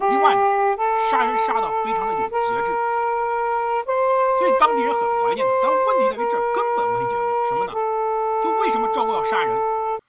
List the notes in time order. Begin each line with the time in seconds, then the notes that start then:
0.00 G4
0.76 A4
2.30 A#4
3.85 C5
4.64 A#4
5.36 C5
6.15 A#4
7.72 A4